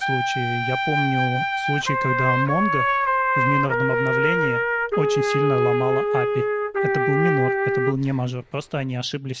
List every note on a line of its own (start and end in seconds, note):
0.00 1.84 G5
1.85 2.47 C5
2.47 3.06 C#5
3.06 3.67 C5
3.69 4.91 A#4
4.91 6.74 G#4
6.74 7.96 G4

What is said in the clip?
случаи. Я помню случай, когда Mongo в минорном обновлении очень сильно ломала API. Это был минор, это был не мажор, просто они ошиблись